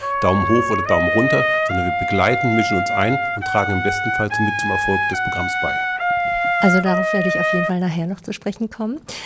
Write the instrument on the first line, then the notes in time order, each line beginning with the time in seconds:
trumpet
0.00 C#5
0.85 D#5
1.68 F5
3.41 F#5
4.29 G#5
5.13 F#5
5.98 F5
6.85 D#5